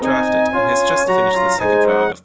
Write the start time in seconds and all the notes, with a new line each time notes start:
0.00 C4 D#4 D#5 G#5
0.53 C#4 F4 C#5
1.06 F#3 F#4 A#5
1.34 F4
1.58 G#3 D#4 C5 G#5
1.88 F#5